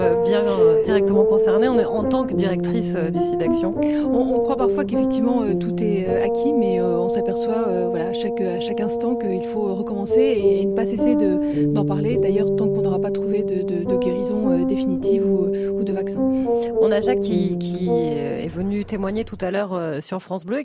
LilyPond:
\new Staff \with { instrumentName = "tuba" } { \time 4/4 \tempo 4 = 104 ais4 a8 g8 a4 ais8 c'8 | f4. f'8 e'8 d'8 c'8 ais8 | g8 c'4 f4 ais4.~ | ais1~ |
ais4. a8 g4 d'4 | d4 g2. | b4 c'4 g2 | c'8 ais8 a8 g8 f4 ais4 | }